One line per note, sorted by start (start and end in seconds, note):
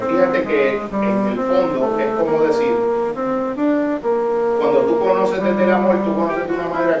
0.00 0.44 C4
0.44 0.89 G#3
0.91 1.35 G3
1.35 1.80 C4
1.80 2.24 A3
2.25 3.14 A#3
3.14 3.55 C4
3.55 4.00 D4
4.02 5.36 A#3
5.38 6.27 G3
6.27 6.47 G4
6.47 6.69 F#4
6.72 6.94 E4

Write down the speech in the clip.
fíjate que en el fondo es como decir, cuando tú conoces desde el amor, tú conoces de una manera